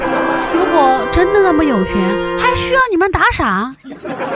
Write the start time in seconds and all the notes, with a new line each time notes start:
0.00 C3 E4 G4 C5
0.47 D3 F4
0.93 E3 G4
1.42 A#4
1.87 F3 F4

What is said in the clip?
如果真的那么有钱，还需要你们打赏？